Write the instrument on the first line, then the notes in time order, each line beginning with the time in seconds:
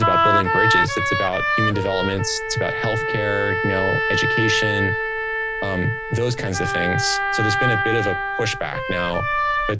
oboe
0.00 E4
0.44 A4
0.87 C#5
1.32 D5
1.73 A#4
2.17 A4
6.52 G4
8.73 C5
9.12 D5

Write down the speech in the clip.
about building bridges. It's about human developments. It's about healthcare, you know, education, um, those kinds of things. So there's been a bit of a pushback now, but